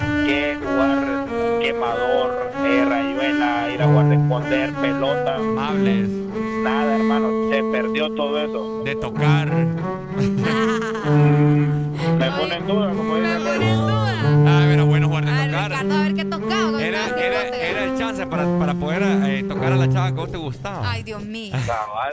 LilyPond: \new Staff \with { instrumentName = "double bass" } { \time 4/4 \tempo 4 = 95 d'4 cis'4 ais4 b4 | cis'4 d'4 d4 d'8 cis'8 | b8 a8 g4 a2~ | a2~ a8 d8 e8 fis8 |
g8 a4 d4. e8 fis8 | g8 a4 a,4 d4.~ | d4 g4 a4 b4 | c'4 f4 g4 c4 | }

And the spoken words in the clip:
qué jugar quemador, eh, rayuela, ir a jugar de esconder, pelota. Mables. Nada, hermano, se perdió todo eso. De tocar. Me pone en duda, como dice aquel. Ah, era bueno jugar de A ver, tocar. Ricardo, a ver qué tocaba. Era, era, era el chance para, para poder eh, tocar a la chava que vos te gustaba. Ay, Dios mío.